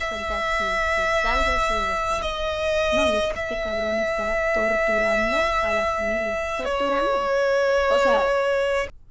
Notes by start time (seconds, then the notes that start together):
0.00 E5
2.21 D#5
3.35 E5
6.65 C#5